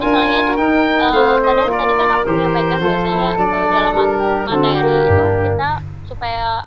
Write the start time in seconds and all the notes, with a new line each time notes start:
0.00 D4 F4 A#4 G#5
0.56 D#4 G5
1.11 A3 C4 C5 F5
1.43 D#5
1.64 A#3 F4 A#4
1.71 D5
2.26 E3 G4 C5
2.79 F3 F4 A4
3.10 E4
3.36 F#3 D4 D5
3.94 G3 A#4
4.18 G4
4.48 D3 C4 F#4 A4
4.74 G4
4.80 A#3
5.04 G2 D4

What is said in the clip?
misalnya itu uh, kadang tadi kan aku menyampaikan bahwasanya uh, dalam mat materi itu kita supaya